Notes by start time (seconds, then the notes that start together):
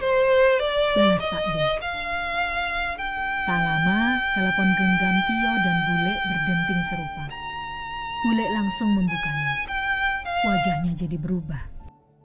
0.00 C5
0.59 D5
1.20 D#5
1.81 F5
2.97 G5
7.30 A#5
9.07 G#5
9.67 G5
10.24 F5